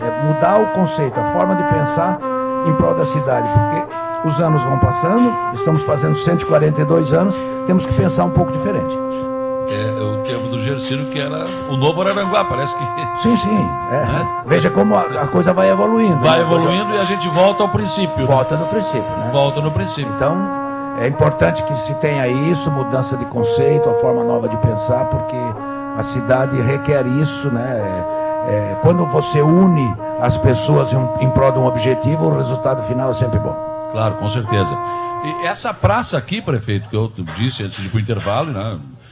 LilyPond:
\new Staff \with { instrumentName = "trombone" } { \time 4/4 \tempo 4 = 54 dis'4 d'4 c'4 d'8 e'8 | f'4 g'4 c'2~ | c'2. f'4~ | f'4 g'4 f'2 |
dis'2 cis'4 dis'4 | cis'4 ais4 dis'4 cis'4~ | cis'4 dis'4 f'4 dis'4~ | dis'2. f'4 | }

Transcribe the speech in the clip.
É mudar o conceito, a forma de pensar em prol da cidade, porque os anos vão passando, estamos fazendo 142 anos, temos que pensar um pouco diferente. É o termo do Gersino que era o novo Araranguá, parece que Sim, sim. é. Veja como a, a coisa vai evoluindo. vai né? A coisa evoluindo e a gente volta ao princípio. né? Volta no princípio, né? Volta no princípio. Então, é importante que se tenha isso, mudança de conceito, a forma nova de pensar, porque a cidade requer isso, né? É, é, quando você une as pessoas em, em prol de um objetivo, o resultado final é sempre bom. Claro, com certeza. E essa praça aqui, prefeito, que eu disse antes de ir para o intervalo, né,